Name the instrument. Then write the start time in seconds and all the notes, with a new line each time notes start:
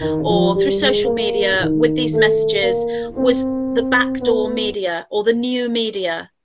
tuba
0.00 D#3
0.28 F3
0.54 G3
0.80 G#3
1.04 A#3
1.60 D#3
2.12 A3
2.61 A#3
3.16 C4
4.20 B3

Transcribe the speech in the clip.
or through social media with these messages was the backdoor media or the new media.